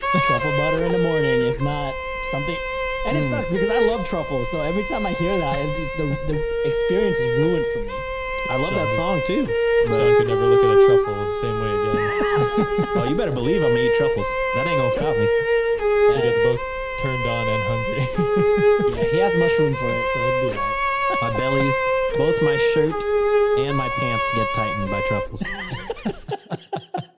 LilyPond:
\new Staff \with { instrumentName = "viola" } { \time 4/4 \tempo 4 = 76 cis''8 c''8 ais'4 c''2~ | c''8 ais'8 c''2. | ais'2 c''2 | ais'8 gis'8 g'4 gis'2~ |
gis'4 ais'4 c''4 ais'4 | gis'8 ais'8 c''2 gis'4 | ais'4 c''4 cis''4 c''4 | ais'4 gis'4 cis''4. c''8 | }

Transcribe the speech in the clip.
truffle butter in the morning is not something and Hmm. it sucks because I love truffle. So every time I hear that, it's the the experience is ruined for me. I love Sean that just- song too. But John could never look at a truffle the same way again. oh, you better believe I'm gonna eat truffles. That ain't gonna stop me. He gets both turned on and hungry. Yeah, he has mushroom for it, so it'd be all right. My bellies, both my shirt and my pants get tightened by truffles,